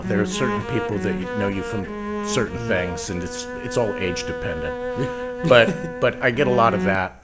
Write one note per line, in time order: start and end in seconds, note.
0.03 0.31 F#3
0.31 0.61 G#3
0.61 0.92 A#3
0.93 1.22 F#3
1.22 1.52 B3
1.52 1.83 A#3
1.86 2.46 G#3
2.46 3.08 A#3
3.08 6.32 B3
6.35 6.64 G3
6.64 6.95 F#3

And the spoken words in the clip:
There are certain people that know you from certain Mm. things, and it's it's all age dependent. but but I get a lot of that.